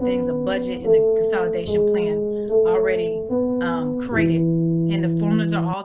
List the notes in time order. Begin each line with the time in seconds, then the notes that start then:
0.00 B3
0.84 A3
1.66 G#3
2.49 A3
3.29 B3
4.14 E3